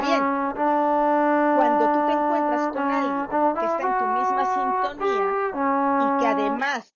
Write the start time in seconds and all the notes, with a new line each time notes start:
0.00 C#4
0.56 D4
2.74 C#4
3.31 D4
3.55 E4
3.82 F#4
4.99 G4
5.53 C#4